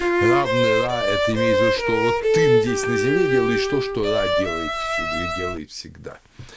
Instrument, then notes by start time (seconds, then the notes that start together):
violin
0.00 F4
0.43 C5
0.89 D5
1.35 C5
1.77 A#4
2.22 A4
2.66 G4
4.03 D5
4.44 E5